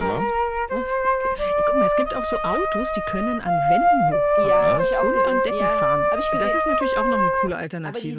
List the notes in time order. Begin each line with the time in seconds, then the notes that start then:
0.00 A#4
0.69 C5
1.38 D5
2.04 D#5
3.44 F5
4.11 D5
4.78 C5
5.46 D5
6.14 D#5
6.80 C5